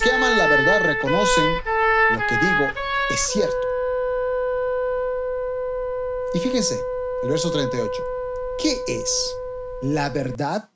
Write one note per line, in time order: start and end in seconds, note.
0.00 1.06 A4
1.06 1.60 B4
1.65 2.18 A4
2.18 2.72 G#4
2.75 3.28 C#5
3.28 10.35 B4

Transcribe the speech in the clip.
que aman la verdad reconocen lo que digo es cierto. Y fíjense, el verso 38. ¿Qué es la verdad?